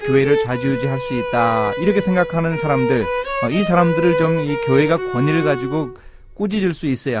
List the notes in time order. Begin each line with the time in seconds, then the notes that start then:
0.00 G#4
0.23 A4
0.49 B4
2.50 A#4
3.01 B4
3.25 C#5
3.50 D#5
3.74 B4
4.46 A#4
4.96 F#4